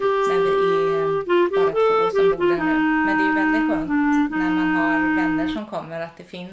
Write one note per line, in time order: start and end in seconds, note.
0.00 1.26 G4
1.26 1.48 F4
1.50 1.71 G4
1.72 2.13 A4
2.13 2.34 G4
2.37 2.57 F4
2.57 3.85 D#4
3.85 4.28 D4
4.29 5.57 D#4